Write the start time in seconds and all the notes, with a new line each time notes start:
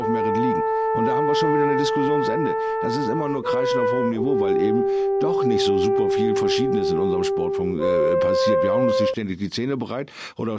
0.00 A4
3.43 B4
4.16 G4
7.78 C5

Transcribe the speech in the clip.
of Merit liegen. Und da haben wir schon wieder eine Diskussionsende. Das ist immer nur Kreischen auf hohem Niveau, weil eben doch nicht so super viel Verschiedenes in unserem Sport äh, passiert wir hauen uns nicht ständig die Zähne bereit oder